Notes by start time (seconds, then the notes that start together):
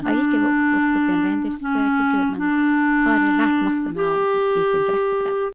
0.00 D4
1.60 C#4
2.36 D4
3.94 G4